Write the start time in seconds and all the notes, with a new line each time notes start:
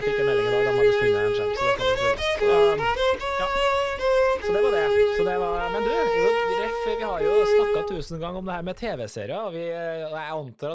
0.00 G#4
1.56 C#5
1.79 C5
1.96 C#5
2.17 D#5
2.39 G#4
2.78 A#4
2.96 C5
3.19 C#5
3.98 C5
4.41 G#4
5.58 A#4
7.17 G#4